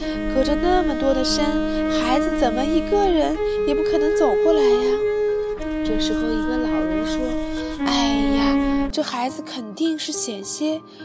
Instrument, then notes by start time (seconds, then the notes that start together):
viola
0.00 D#4
3.34 G#4
5.58 D#4
7.77 C#4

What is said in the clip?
隔着那么多的山，孩子怎么一个人也不可能走过来呀？这时候，一个老人说：“哎呀，这孩子肯定是险些